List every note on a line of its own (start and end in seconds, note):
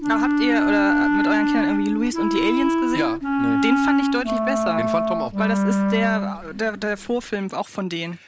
0.00 2.11 D4
2.12 3.17 E4
3.20 4.23 C#4
4.23 5.28 A3
5.31 6.36 G3